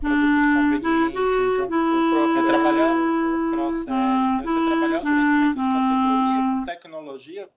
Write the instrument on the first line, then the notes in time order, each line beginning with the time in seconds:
clarinet
0.02 D4
0.81 E4
1.12 F#4
1.68 E4
3.87 C4
4.43 E4
5.02 D4
5.55 C4